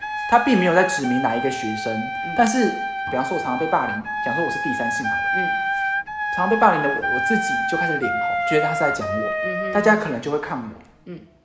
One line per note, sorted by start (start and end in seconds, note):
0.00 1.00 G#5
1.02 4.02 G5
4.03 5.03 G#5
5.03 6.03 G5
6.05 7.01 G#5
7.01 8.01 G5
8.01 9.00 F5
9.00 10.00 D#5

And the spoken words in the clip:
他并没有在指明哪一个学生，但是比方说，我常常被霸凌，讲说我是第三性好了，嗯。常常被霸凌的我，我自己就开始脸红，觉得他是在讲我。嗯哼，大家可能就会看我。嗯，